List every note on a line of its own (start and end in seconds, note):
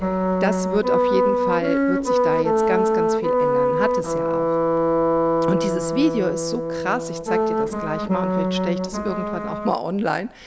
0.00 0.81 F#3
0.81 1.60 B3
1.60 2.01 C#4
2.04 2.43 B3
2.43 3.21 A3
3.21 4.02 B3
4.02 7.25 E3
7.25 7.65 A3
7.70 8.08 G#3
8.08 8.89 F#3
8.92 9.71 G#3